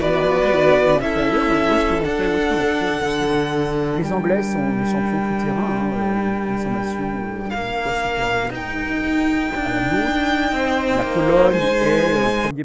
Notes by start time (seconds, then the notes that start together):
0.00 B3 F#4 B4 D5
0.99 C#4 E4 A4 E5
2.00 D4 F#5
3.01 D3
4.01 G3 A#4 G5
7.49 A#3 F5
8.50 D#4 G5
9.55 D4
10.51 C4 C5
11.02 A#3
11.51 G#3 G#5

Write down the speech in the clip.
en Normandie, on en, on en fait ailleurs. Où est-ce qu'on en fait? Où est-ce qu'on en trouve du cidre? Les Anglais sont des champions tout-terrain, hein, euh, une consommation euh, dix fois supérieure euh, à la nôtre. La Pologne est le premier